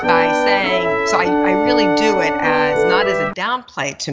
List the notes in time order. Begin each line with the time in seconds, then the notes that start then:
0.00 B3 D4 B4 G5
0.61 C#4 E4 A4 E5
1.22 D4 F#5
2.12 C#4
2.42 B3 B4 G5
2.71 A3 F#5
3.01 G3 G4 E5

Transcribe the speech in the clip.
So by saying, so I, I really do it as not as a downplay to